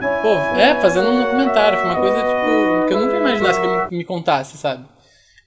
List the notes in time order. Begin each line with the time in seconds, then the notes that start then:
0.00 C#4 E4 C#5 G#5
0.51 B3
0.95 A#3 F#4 F#5
1.45 E5
1.93 B3 B4 D#5
2.42 D#4
2.90 G#3 E4 E5
3.39 F#3 F#4 A#4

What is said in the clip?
pô, é, fazendo um documentário, foi uma coisa, tipo, que eu nunca imaginasse que me, me contasse, sabe?